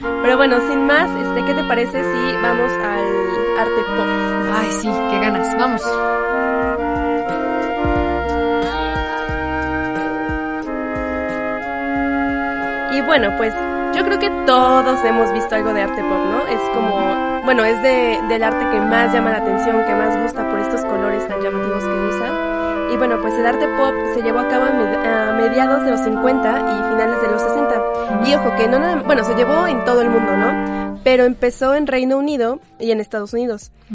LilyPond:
<<
  \new Staff \with { instrumentName = "flute" } { \time 4/4 \tempo 4 = 62 ais'2 c''4 cis''4 | dis''4 f''4 d''8 dis''8 f''4~ | f''4 g''2 dis''4 | f''2. g''4 |
gis''4 g''4 a''4 g''4 | f''4 e''4 d''4 e''8 d''8 | c''4 d''4 e''4 f''4 | d''4 c''4 d''4 ais'4 | }
  \new Staff \with { instrumentName = "oboe" } { \time 4/4 f'4 ais'4 a'4 ais'4~ | ais'4 c''8 a'8 f'4 ais'4~ | ais'2. gis'4~ | gis'2. cis''4 |
c''2. d''8 e''8 | a'4 g'8 a'8 b'2 | a'4 g'2 f'4~ | f'4 g'4 a'4 g'4 | }
  \new Staff \with { instrumentName = "clarinet" } { \time 4/4 cis'2 f'2 | dis'4 c'4 ais8 c'8 d'8 dis'8 | f'8 d'8 dis'2. | cis'2 f'2 |
e'8 f'8 g'8 e'8 f'8 e'8 d'4 | c'8 d'8 e'8 fis'8 g'8 f'8 e'4~ | e'4 d'4 c'2 | ais2 a4 d'4 | }
  \new Staff \with { instrumentName = "bassoon" } { \time 4/4 ais4 fis4 f4 ais4 | g4 a4 ais4. c'8 | d'8 ais8 dis'2 c'4 | cis'4 cis4 cis'4 c'8 ais8 |
c'8 d'8 e'8 c'8 f'4 b8 g8 | a8 b8 c'4 g4 gis4 | a4 b4 c'4 a4 | ais4 g4 fis4 g4 | }
>>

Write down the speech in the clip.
Pero bueno, sin más, este, ¿qué te parece si vamos al arte pop? Ay, sí, qué ganas. Vamos. Y bueno, pues yo creo que todos hemos visto algo de arte pop, ¿no? Es como, bueno, es de, del arte que más llama la atención, que más gusta por estos colores tan llamativos que usa. Y bueno, pues el arte pop se llevó a cabo a, mediados de los 50 y finales de los 60. Y ojo, que no nada, bueno, se llevó en todo el mundo, ¿no? Pero empezó en Reino Unido y en Estados Unidos.